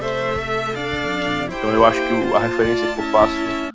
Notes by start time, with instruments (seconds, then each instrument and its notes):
0.00 cello A3, viola A4, violin C5 E5
0.40 violin E5
0.73 cello D4, violin D5 F5
1.47 cello E4, viola G4, violin C5 G5
2.19 viola F4, cello F4
2.27 violin A5
2.60 violin D5
2.95 cello C#4, viola E4, violin E5